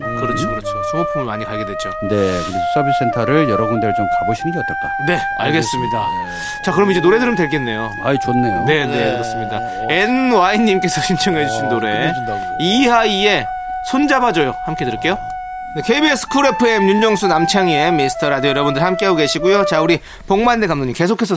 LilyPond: \new Staff \with { instrumentName = "flute" } { \time 4/4 \tempo 4 = 96 dis''4 d''4 dis''2 | f''4 d''4 f''4 g''4~ | g''4 ais''4 gis''2~ | gis''4 g''4 fis''2~ |
fis''1~ | fis''1~ | fis''2 a''4. g''8 | fis''4 e''2 d''4 | }